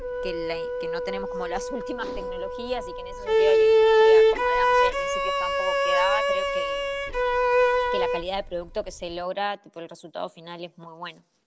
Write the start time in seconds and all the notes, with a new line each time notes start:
0.00 B4
3.26 A4
4.37 B4
4.92 C#5
7.13 B4